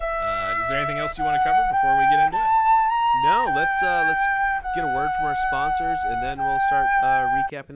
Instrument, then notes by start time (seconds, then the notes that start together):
flute
0.00 E5
1.16 F#5
1.72 G5
2.32 A5
2.88 A#5
3.45 G5
4.62 F#5
6.36 G5